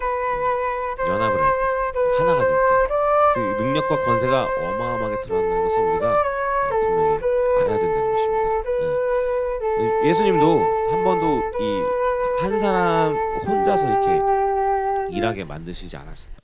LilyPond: \new Staff \with { instrumentName = "flute" } { \time 4/4 \tempo 4 = 125 b'2 c''2 | b'4 c''4 d''4 c''4~ | c''2. a'4~ | a'8 d''8 cis''4 a'4 b'4 |
a'2 b'2 | a'1 | b'2 a'2 | g'2.~ g'8 f'8 | }